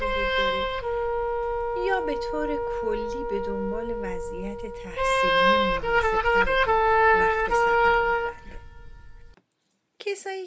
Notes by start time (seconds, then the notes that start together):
0.00 C5
0.82 A#4
4.96 C5
5.82 A#4
6.02 A4
6.23 A#4
6.46 C5
6.66 A4
7.49 A#4